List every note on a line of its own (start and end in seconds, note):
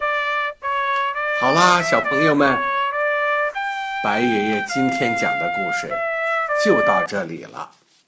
0.00 0.56 D5
0.61 1.14 C#5
1.14 1.73 D5
1.79 2.04 E5
2.04 2.34 D5
2.38 2.92 C#5
2.92 3.51 D5
3.54 4.69 G5
4.69 5.87 F5
5.89 6.48 E5
6.48 7.06 D5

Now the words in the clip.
好啦，小朋友们，白爷爷今天讲的故事就到这里了，